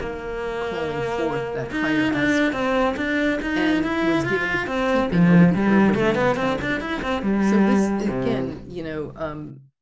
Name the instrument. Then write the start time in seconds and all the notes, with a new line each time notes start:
cello
0.00 A#3
1.71 D#4
2.13 D4
2.52 C4
2.96 D4
3.42 D#4
3.83 E4
4.24 F4
4.67 C4
5.11 F3
5.54 G3
5.94 A3
6.15 B3
6.36 C4
6.61 D4
6.80 E4
7.02 C4
7.22 G3
8.08 C3